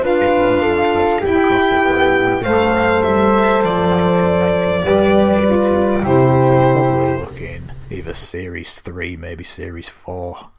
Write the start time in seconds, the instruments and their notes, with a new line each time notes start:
0.00 double bass D4, saxophone F4, flute B4, violin F5
0.61 flute A4
1.20 saxophone E4, double bass E4, flute G4, violin G5
1.83 double bass B3
2.42 double bass A3, saxophone A4, flute C5, violin F5
3.02 double bass G3, violin E5
3.63 double bass F3, violin D5
4.81 double bass G3, saxophone G4, flute B4
5.45 saxophone F4
6.02 double bass C3, saxophone E4, flute G4, violin C5